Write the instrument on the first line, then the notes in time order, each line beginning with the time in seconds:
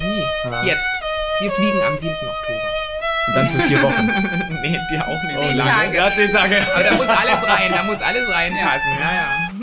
violin
0.00 D#5
0.51 F#5
1.01 D#5
1.49 C#5
2.02 D#5
3.01 E5
3.50 G5
4.50 F#5
6.00 G5
6.49 F#5
7.01 E5
7.98 F#5
8.50 A5
8.98 G#5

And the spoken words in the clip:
Nie. Ja. Jetzt. Wir fliegen am 7. Oktober. Und dann Ja. für vier Wochen. nee, die auch nicht Oh, so Zehn lange. Tage. Ja, zehn Tage. Aber da muss alles rein, da muss alles reinpassen. Ja, ja.